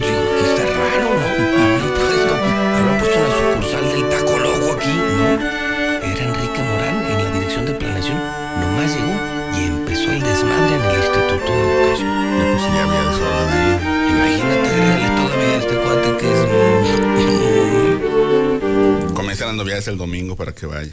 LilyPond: <<
  \new Staff \with { instrumentName = "violin" } { \time 4/4 \tempo 4 = 100 d''2 g''4 fis''4 | e''2 d''2 | e''4 fis''4 e''2~ | e''4 fis''2.~ |
fis''8 g''8 a''4 g''4 a''4 | ais''2 a''4 g''4 | f''4. dis''8 d''4 c''4 | ais'4 a'8 g'8 a'4 g'4 | }
  \new Staff \with { instrumentName = "violin" } { \time 4/4 a'4 b'4. cis''8 d''4~ | d''4 cis''4 a'2~ | a'1~ | a'1~ |
a'4 d''2 c''4 | ais'8 c''8 d''4 dis''8 f''8 ais'4 | c''8 a'8 ais'8 c''8 f'4 g'8 a'8~ | a'8 g'4. fis'4 d'4 | }
  \new Staff \with { instrumentName = "viola" } { \time 4/4 fis'2 e'4 fis'4 | b'4 a'8 g'8 fis'2 | cis'4 d'4 cis'2~ | cis'4 d'2.~ |
d'8 e'8 fis'4 g'4 fis'4 | d'4 g'4. f'8 dis'4 | c'8 dis'8 d'8 c'8 ais4. a8 | d'4 dis'4 a8 c'8 ais4 | }
  \new Staff \with { instrumentName = "cello" } { \time 4/4 d'8 cis'8 b4 e'4 b8 a8 | g4 a4 d2 | a4 d'4 a2~ | a4 d2.~ |
d4 d'4 b4 a4 | g2 c'8 d'8 dis'4 | a8 f8 g8 a8 ais4 e8 fis8 | g4 c8 d16 dis16 d4 g,4 | }
>>